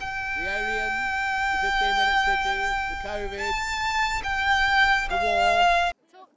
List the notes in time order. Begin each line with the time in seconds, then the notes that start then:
0.00 G5
3.37 A5
4.23 G5
5.10 F5